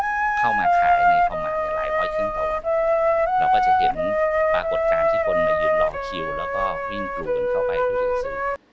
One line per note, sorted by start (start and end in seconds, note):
0.00 0.63 G#5
0.63 1.29 F5
1.29 2.61 D#5
2.63 3.26 E5
3.26 3.92 F#5
3.95 4.61 D#5
4.61 5.23 E5
5.23 5.89 D#5
5.92 7.24 C#5
7.25 8.23 B4
8.23 8.56 C#5